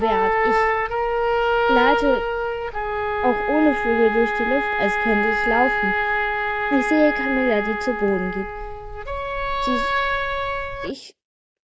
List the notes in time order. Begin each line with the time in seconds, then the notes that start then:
0.00 A4
0.89 A#4
2.73 G#4
9.05 C#5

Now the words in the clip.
wehrt. Ich gleite auch ohne Flügel durch die Luft, als könnte ich laufen. Ich sehe Camilla, die zu Boden geht. Sie, ich,